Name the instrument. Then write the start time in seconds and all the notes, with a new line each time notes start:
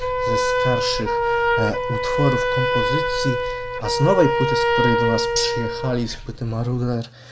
oboe
0.00 B4
1.04 A#4
1.72 B4
3.83 A#4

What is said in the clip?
ze starszych e, utworów, kompozycji, a z nowej płyty, z której do nas przyjechali, z płyty Maruder,